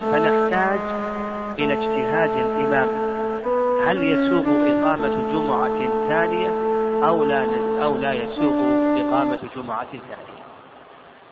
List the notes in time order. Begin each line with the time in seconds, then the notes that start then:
0.00 A3
0.51 G#3
1.58 A3
3.42 B3
3.93 C#4
4.43 D4
4.97 A3
8.35 D4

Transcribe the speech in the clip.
فنحتاج إلى اجتهاد الإمام. هل يسوغ إقامة جمعة ثانية أو لا أو لا يسوغ إقامة جمعة ثانية؟